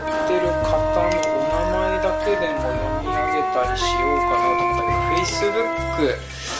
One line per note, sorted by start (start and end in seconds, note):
0.00 3.04 D#4
3.05 3.79 F#4
3.79 5.30 F4
5.30 6.06 E4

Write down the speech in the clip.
てる方のお名前だけでも読み上げたりしようかなと思ったけど Facebook,